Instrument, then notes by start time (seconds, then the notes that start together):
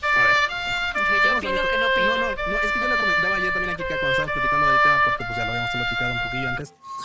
oboe
0.02 D5
0.48 F5
0.94 D5
1.44 C5
2.36 D5
3.78 C5
4.26 D5
5.18 F5